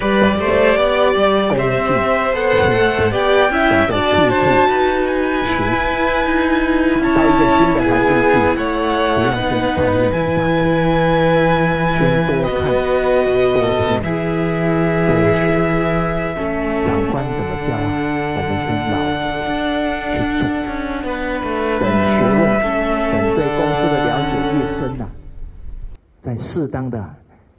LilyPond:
<<
  \new Staff \with { instrumentName = "violin" } { \time 4/4 \tempo 4 = 77 d''2 e''4 fis''4 | g''4 a''4. gis''4.~ | gis''4 a''4 gis''4 fis''4~ | fis''4 gis''2. |
dis''2 e''2~ | e''2 fis''2~ | fis''1 | e''2 fis''2 | }
  \new Staff \with { instrumentName = "violin" } { \time 4/4 b'8 c''8 d''4 c''2 | d''8 e''8 d''8 c''8 b'2~ | b'4 cis''4 gis'4 cis''4 | b'1~ |
b'4. a'8 gis'2~ | gis'4 a'2.~ | a'2. b'4~ | b'4 a'2. | }
  \new Staff \with { instrumentName = "viola" } { \time 4/4 g'2. a'4 | g'8 e'8 fis'2 e'4~ | e'1 | dis'4 e'2. |
fis'2 e'2~ | e'4 cis'4 d'2~ | d'1~ | d'4 cis'4 d'4 cis'4 | }
  \new Staff \with { instrumentName = "cello" } { \time 4/4 g8 a8 b8 g8 c'4 b8 a8 | b8 cis'8 d'4 dis'4 e'4 | dis'4 cis'4 b4 a4 | b4 e2. |
b4 b,4 e2~ | e4 a4 d2~ | d4 d'4. cis'8 b8 a8 | g4 a4 d2 | }
>>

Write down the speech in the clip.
懂得恭敬、谦卑，懂得处处学习。好，到一个新的环境去啊，不要先抱怨一大堆，先多看、多听、多学，长官怎么教啊？我们先老实去做，等学问，等对公司的了解越深了，再适当的